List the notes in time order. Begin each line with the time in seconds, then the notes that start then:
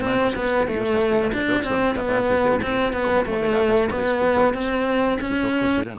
0.00 C4
0.35 B3
0.67 A3
1.33 D4
1.64 C4
1.95 B3
2.62 C4
2.92 B3
3.25 A3
3.90 B3
4.54 C4
5.20 C#4